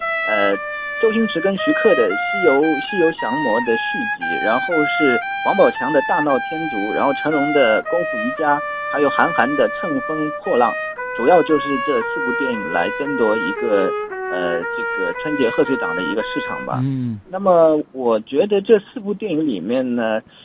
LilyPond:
\new Staff \with { instrumentName = "trumpet" } { \time 4/4 \tempo 4 = 115 e''4 d''2 dis''4 | f''4 g''8 gis''8 ais''4 gis''4 | g''4 f''4 g''4 a''4 | g''2 f''4 dis''4 |
d''1 | dis''4 b'4 cis''4 ais'4 | b'4 ais'4 gis'4 fis'4 | ais'4 b'4 ais'4 b'4 | }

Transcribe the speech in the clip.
呃，周星驰跟徐克的《西游西游降魔》的续集，然后是王宝强的《大闹天竺》，然后成龙的《功夫瑜伽》，还有韩寒的《乘风破浪》。主要就是这四部电影来争夺一个呃这个春节贺岁档的一个市场吧。嗯，那么我觉得这四部电影里面呢，